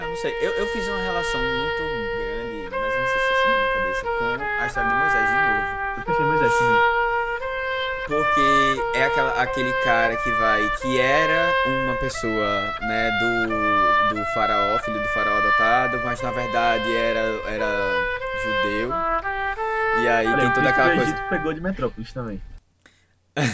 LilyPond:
\new Staff \with { instrumentName = "oboe" } { \time 4/4 \tempo 4 = 89 ais'1 | c''2 ais'8 gis'8 g'4~ | g'4 ais'2 c''4 | d''4 ais'4 c''4 d''4 |
c''2 e''4 f''4 | d''4 e''4 d''2 | c''2 b'4 c''4 | e'8 g'8 a'4 g'2 | }